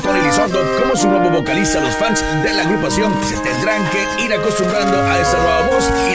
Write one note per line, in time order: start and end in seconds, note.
0.00 0.47 B3
0.00 0.48 D4
0.00 0.49 D5
0.00 0.23 G5
0.23 0.47 F5
0.49 0.96 C4
0.49 0.97 G4
0.49 0.96 C5
0.49 0.92 D#5
0.92 1.43 D4
0.92 1.42 F4
0.92 3.32 A#4
0.92 1.39 F5
1.42 4.25 D#4
1.42 2.85 D#4
1.42 2.85 G5
2.85 3.31 G3
2.85 3.32 A#5
3.31 4.73 G#3
3.31 4.74 C5
3.31 4.28 G#5
4.27 5.66 G#4
4.27 4.73 D#5
4.73 5.20 C#4
4.73 6.14 C#5
4.73 5.68 F5
5.23 5.68 B3
5.66 6.14 A#3
5.66 6.14 C#4
5.66 6.14 F#5